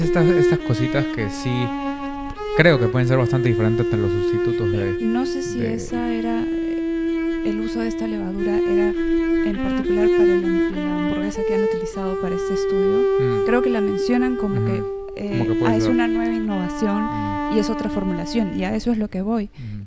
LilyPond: \new Staff \with { instrumentName = "viola" } { \time 4/4 \tempo 4 = 102 f'4 dis'4 cis'2 | gis'8 fis'8 f'2.~ | f'2 e'2~ | e'2~ e'16 f'4 e'8.~ |
e'16 c'8 f'4 e'8 d'4 a'8.~ | a'16 g'2.~ g'8.~ | g'2 e'2 | d'1 | }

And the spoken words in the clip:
estas, estas cositas que sí creo que pueden ser bastante diferentes entre los sustitutos Pero de... no sé si de- esa era eh, el uso de esta levadura era en particular para la, la hamburguesa que han utilizado para este estudio. Mm, Creo que la mencionan como eh, que puede ah, es ser. una nueva innovación mm, y es otra formulación. Y a eso es lo que voy. mm,